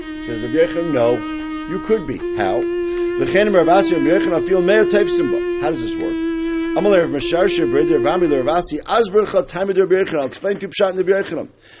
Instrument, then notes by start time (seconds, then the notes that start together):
viola
0.00 D#4
2.20 F4
3.61 E4
4.33 F4
5.73 E4
7.21 F4